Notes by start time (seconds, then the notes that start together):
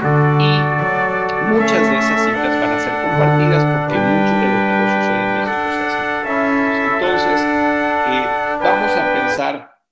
0.00 D3 F#4 A4 D5
0.79 F#3
1.56 A3 C#4 E5
2.33 D4 F#5
3.12 D3
3.90 G3 B4 G5
5.46 D4 A4 F#5
6.24 C#4 E4 E5
7.02 D4 F#5
8.59 B3 B4 G5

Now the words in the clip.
Y muchas de esas citas van a ser compartidas porque muchos de los negocios hoy en México se hacen compartidos. Entonces, eh, vamos a pensar,